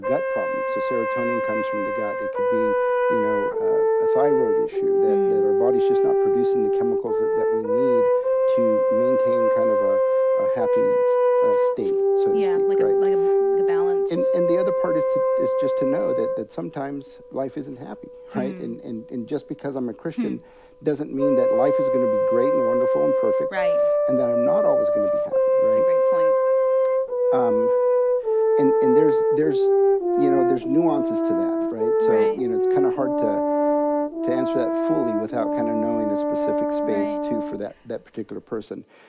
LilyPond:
\new Staff \with { instrumentName = "horn" } { \time 4/4 \tempo 4 = 51 c''2 b'4 a'4 | g'2 a'8 b'8 c''4~ | c''4 b'4 g'2 | c''2 b'2~ |
b'2 c''2 | d''4. c''4. b'4 | a'4 g'8 f'8 e'4 a'8 fis'8 | d'4 e'4 d'2 | }